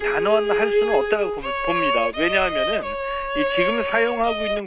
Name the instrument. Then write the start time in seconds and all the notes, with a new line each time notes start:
violin
0.00 G#4
1.42 C#5
2.13 D#5
2.82 C#5
4.23 D#5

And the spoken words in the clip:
단언할 수는 없다고 봅니다. 왜냐하면은 이 지금 사용하고 있는